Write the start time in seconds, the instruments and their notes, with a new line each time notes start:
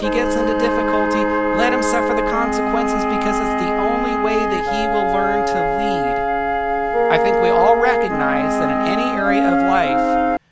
0.00 bassoon G#3, clarinet D#4, oboe G#4, flute C5
2.31 clarinet C4, flute D#5
4.64 bassoon C#3, clarinet C#4, flute F5
6.92 bassoon A#3
8.07 bassoon G#3, clarinet C4, flute D#5
9.21 bassoon C#4, clarinet C#4, flute F5
9.81 bassoon C4, clarinet D#4